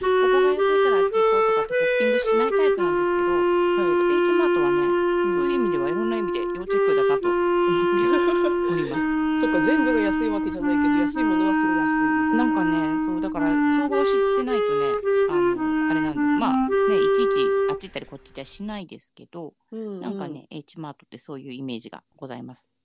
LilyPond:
\new Staff \with { instrumentName = "clarinet" } { \time 4/4 \tempo 4 = 108 fis'4 g'4 a'4 b'4 | a'8 g'8 f'2.~ | f'1 | g'4 f'2. |
dis'2. d'4 | dis'1 | d'4 g'4 gis'4 g'8 f'8 | dis'4 d'8 c'8 g'2 | }